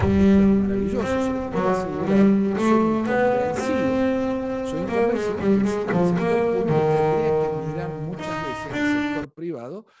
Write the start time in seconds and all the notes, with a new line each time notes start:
0.00 G3
1.02 C4
1.54 F#3
2.05 G3
2.57 A3
3.06 B3
3.59 C4
4.88 A#3
5.14 G#3
5.40 G3
5.64 G#3
5.92 F3
6.18 A#3
6.69 D#3
8.19 D#4
8.72 D4